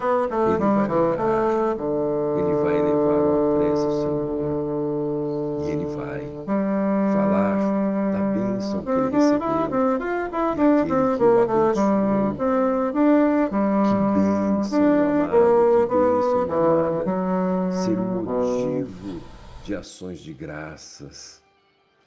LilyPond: \new Staff \with { instrumentName = "bassoon" } { \time 4/4 \tempo 4 = 102 b8 a8 g8 e8 a4 d4~ | d1~ | d2. g4~ | g2. c'8 d'8 |
e'8 c'8 f'8 e'8 d'8 c'8 ais8 a8 | g4 c'4 d'4 g4~ | g4 d'4 ais4 b4 | e4 fis2 b,4 | }